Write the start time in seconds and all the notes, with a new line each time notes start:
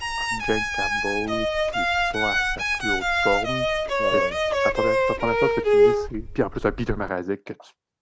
0.00 A#5
0.40 G#5
1.27 D#5
1.73 F5
2.13 F#5
2.59 G#5
2.80 F#5
3.01 F5
3.44 D#5
3.89 C#5
4.31 D#5
4.52 C#5
4.75 C5
5.20 A#4
5.63 G#4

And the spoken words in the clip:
un Jen Campbell qui est pas à sa plus haute forme, Ouais, ouais. ta première, ta première chose que tu dis, c'est. Puis en plus, un Peter Marazek, que tu...